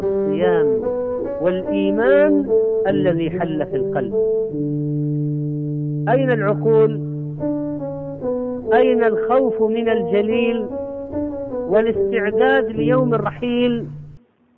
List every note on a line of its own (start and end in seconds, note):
0.00 0.40 G3
0.40 0.81 A3
0.82 1.23 B3
1.23 1.64 C#4
1.65 2.02 D4
2.02 2.43 G3
2.47 2.88 A3
2.88 3.07 D3
3.07 3.28 E3
3.31 3.70 F#3
3.70 4.10 G3
4.10 4.50 A3
4.50 7.37 D3
7.39 7.78 D4
7.78 8.19 C#4
8.21 8.62 B3
8.65 9.88 A3
9.88 10.29 A#3
10.30 10.69 B3
10.69 11.10 C#4
11.12 11.29 D4
11.29 11.50 C#4
11.50 11.71 B3
11.71 11.91 A3
11.94 12.30 G3
12.30 12.71 A3
12.76 13.17 D3